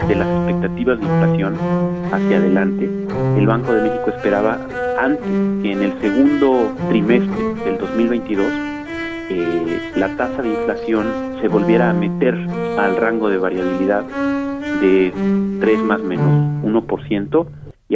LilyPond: \new Staff \with { instrumentName = "double bass" } { \time 4/4 \tempo 4 = 115 f2 e4 f4 | g2 c4 b4 | c'4 b4 g4 c'8 d'8 | e'8 c'8 f8 g8 a8 ais8 c'4 |
d'4 e'4 f'8 e'8 d'8 c'8 | ais4 c'4 f2 | ais2 c'4 cis'4 | d'4 g4 a4 d4 | }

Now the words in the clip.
de las expectativas de inflación hacia adelante. El Banco de México esperaba antes que en el segundo trimestre del 2022 eh, la tasa de inflación se volviera a meter al rango de variabilidad de 3 más menos 1%, y